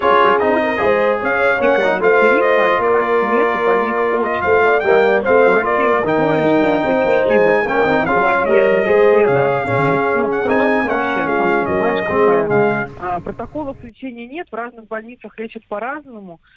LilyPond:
<<
  \new Staff \with { instrumentName = "trumpet" } { \time 4/4 \tempo 4 = 149 cis''4 dis''2 f''4 | fis''4 f''4 dis''4 d''4~ | d''2~ d''8 dis''8 f''4 | g''4 f''4 d''4 g''4~ |
g''2 gis''4 g''4 | f''4 dis''2 f''4~ | f''4. fis''8 gis''4 fis''4 | f''4 dis''2 f''4 | }
  \new Staff \with { instrumentName = "horn" } { \time 4/4 gis'4. ais'8 c''4 cis''4~ | cis''4 c''2 ais'4~ | ais'2. c''8 d''8 | dis''8 d''8 c''4 ais'2~ |
ais'4 c''2 ais'4 | gis'8 cis''4. c''4 cis''4 | gis'2. ais'4 | f'4 ais'4 gis'2 | }
  \new Staff \with { instrumentName = "trombone" } { \time 4/4 f'4 dis'4 gis'2 | cis'8 dis'8 f'2.~ | f'1 | ais4 c'4 f'4 dis'4~ |
dis'2. cis'8 dis'8 | f'4 ais'4 gis'2 | cis'2 dis'4 cis'4~ | cis'2 c'4 gis4 | }
  \new Staff \with { instrumentName = "tuba" } { \time 4/4 cis'4 c'4 gis4 cis'4 | ais4 a2 ais4~ | ais2. a4 | g4 a4 ais4 dis4 |
dis'8 d'8 c'8 ais8 gis4 ais8 c'8 | cis'4 g4 gis4 cis4 | cis'2 c'4 ais4 | gis4 fis4 gis4 cis4 | }
>>